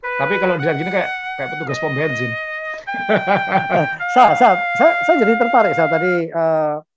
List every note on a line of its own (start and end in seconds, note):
0.03 0.58 B4
0.58 1.68 F#5
1.68 2.81 D#5
2.86 3.99 G5
3.99 6.21 F5